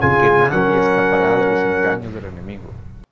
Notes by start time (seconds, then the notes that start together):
0.00 C#3 F4 G#4 G#5
0.50 F#3 C#4 A#4 F#5